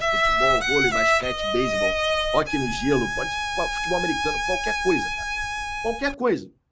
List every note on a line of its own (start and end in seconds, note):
0.00 0.61 E5
0.61 0.91 F#5
0.91 1.22 E5
1.22 2.44 D#5
2.46 6.13 G#5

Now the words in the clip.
Futebol, vôlei, basquete, beisebol, hockey no gelo, pode futebol americano, qualquer coisa, cara. Qualquer coisa.